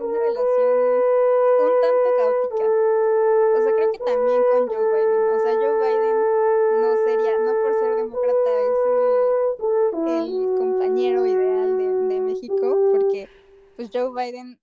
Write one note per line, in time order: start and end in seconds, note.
0.00 0.35 A#4
0.35 2.50 B4
2.50 3.95 A4
3.99 4.67 B4
4.67 8.10 A4
8.13 9.58 B4
9.59 9.92 A4
9.92 10.27 E4
10.27 12.43 F#4
12.48 13.20 G4